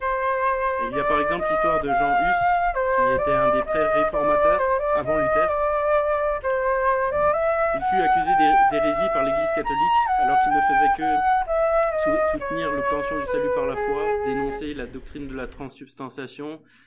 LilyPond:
\new Staff \with { instrumentName = "flute" } { \time 4/4 \tempo 4 = 131 c''2 d''4 dis''4 | f''2 c''4 d''4 | dis''4 d''4 c''8 d''8 dis''4 | d''2 c''4. d''8 |
e''4 fis''4 g''4 e''4~ | e''4 ais''4 fis''4 g''4 | fis''4 e''4 dis''4 cis''4~ | cis''4 b'4 gis'2 | }